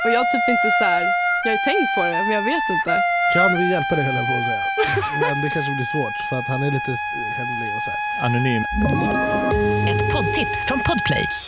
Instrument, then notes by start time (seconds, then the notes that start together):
trumpet
0.00 F5
1.43 G5
2.13 A5
2.87 F5
3.55 G5
5.00 G#5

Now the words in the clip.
Och jag typ inte så här, jag har tänkt på det men jag vet inte. Kan vi hjälpa dig höll jag på att säga. Men det kanske blir svårt för att han är lite hemlig och så här. Anonym. Ett poddtips från Podplay.